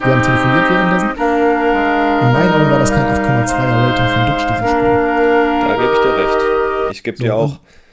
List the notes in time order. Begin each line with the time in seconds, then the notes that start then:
0.00 C4 D#4 G4 D#5
1.16 A#3 D4 A#4 F5
1.72 G#3
2.31 G3 D#4 D#5
2.89 F5
3.47 G#3 C5
4.61 A#3 D4 A#4
5.75 D#3 G4 D#5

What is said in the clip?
Wir haben telefoniert währenddessen. In meinen Augen war das kein 8,2er Rating von Dux, dieses Spiel. Da gebe ich dir recht. Ich gebe so, dir auch,